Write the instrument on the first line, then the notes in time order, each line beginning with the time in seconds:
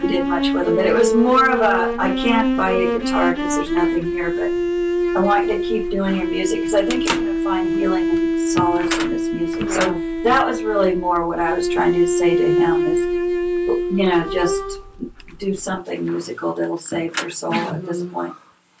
viola
0.00 C#4
0.63 A3
1.33 A#3
1.99 C4
2.66 A#3
3.01 C4
3.36 D4
3.66 E4
4.02 F4
6.05 E4
11.43 F4
14.11 G4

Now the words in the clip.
we did much with them. But it was more of a, I can't buy you a guitar because there's nothing here, but I want you to keep doing your music because I think you're going to find healing and solace in this music. So that was really more what I was trying to say to him is, you know, just do something musical that'll save your soul at this point.